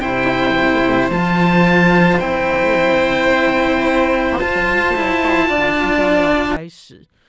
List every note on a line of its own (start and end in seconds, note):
0.00 1.09 C3
0.00 1.10 E4
0.00 5.46 C5
0.00 1.09 G5
1.09 2.18 F3
1.09 2.20 F4
1.09 2.20 A5
2.20 4.39 C4
2.20 4.38 E4
2.20 4.38 G5
4.39 4.94 F4
4.39 6.57 F4
4.39 6.57 A5
4.95 5.49 E4
5.49 6.57 D4
5.49 6.57 D5